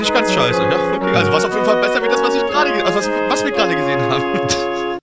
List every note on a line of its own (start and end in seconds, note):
0.00 0.25 G#3
0.00 0.47 D#4
0.00 1.00 G#4
0.00 1.00 B4
0.26 0.48 F#3
0.47 0.98 F3
0.47 1.47 C#4
0.99 1.49 F#3
0.99 2.48 F#4
0.99 1.49 A#4
1.47 1.97 B3
1.47 1.99 B3
1.47 1.99 D#5
1.99 2.49 A#3
1.99 2.50 C#4
1.99 2.98 C#5
2.48 3.49 G#3
2.48 2.99 F4
2.48 4.98 G#4
2.98 3.49 D#4
2.98 3.48 C5
3.49 4.99 C#3
3.49 4.99 F4
3.49 4.99 C#5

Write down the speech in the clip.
nicht ganz scheiße. Ja, okay. Also war es auf jeden Fall besser wie das, was ich gerade, ge- also was, was wir gerade gesehen haben.